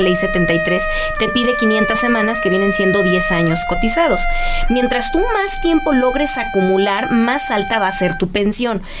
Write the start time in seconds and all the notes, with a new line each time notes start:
0.00 D#5
1.15 D5
2.32 D#5
3.49 F5
4.67 G5